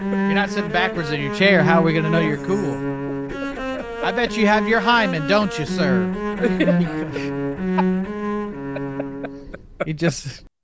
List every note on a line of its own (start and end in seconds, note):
0.00 0.47 G3
0.47 0.70 G#3
0.70 0.93 A3
0.97 1.18 A#3
1.18 1.42 G#3
1.43 1.87 F#3
1.87 2.35 G#3
2.35 3.29 C#3
3.32 3.55 C#4
3.56 3.79 C4
3.79 4.26 A#3
4.27 4.73 G#3
4.73 4.96 A#3
4.97 5.16 C4
5.16 5.40 C#4
5.43 5.66 A#3
5.68 6.14 F#3
6.14 6.37 G#3
6.38 6.61 F#3
6.61 6.84 F3
6.85 7.09 D#3
7.10 7.57 C#3
7.57 8.04 F#3
8.06 8.51 G#3
8.51 9.46 C#3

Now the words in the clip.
You're not sitting backwards in your chair. How are we to know you're cool? I bet you have your hymen, don't you, sir? He, he just